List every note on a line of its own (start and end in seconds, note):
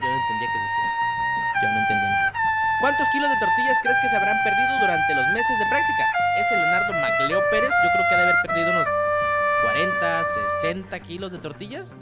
0.00 1.53 A#5
1.53 2.30 G5
2.33 3.84 A5
3.84 5.37 G5
5.37 6.13 A5
6.13 6.90 F5
6.91 7.29 E5
7.30 7.69 D5
7.69 8.46 F5
8.48 8.85 E5
8.85 10.78 D5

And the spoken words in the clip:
Yo no entendía qué decía. Yo no entendía nada. ¿Cuántos kilos de tortillas crees que se habrán perdido durante los meses de práctica? Ese Leonardo Macleo Pérez, yo creo que ha de haber perdido unos 40, 60 kilos de tortillas.